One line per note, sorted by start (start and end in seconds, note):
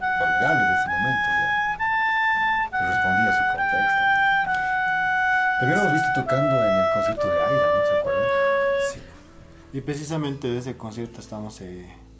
0.00 0.86 F#5
0.86 1.76 G#5
1.78 2.68 A5
2.72 3.56 F#5
3.56 4.45 G5
4.45 6.24 F#5
6.25 7.15 E5
7.16 8.04 D5
8.04 8.93 C#5